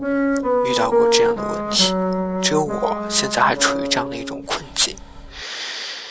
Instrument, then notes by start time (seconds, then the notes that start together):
bassoon
0.00 C#4
0.42 B3
0.90 A#3
1.35 G#3
1.77 F#3
2.67 G#3
3.53 C#3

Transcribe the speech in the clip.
遇到过这样的问题，只有我现在还处于这样的一种困境。